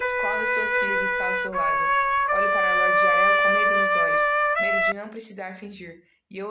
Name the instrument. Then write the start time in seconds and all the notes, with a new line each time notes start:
trumpet
0.00 B4
1.53 C#5
2.28 D5
4.55 E5